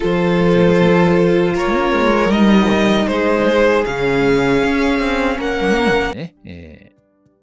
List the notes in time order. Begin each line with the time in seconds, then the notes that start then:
0.00 F3 F4 A4 C5
1.53 A#3 A#4 C#5
1.92 G#3
2.29 G3 D#4 D#5
3.07 G#3 G#4 C5
3.85 C#3 C#4 F5
4.62 C#4
4.99 C4
5.37 A#3 A#4 F#5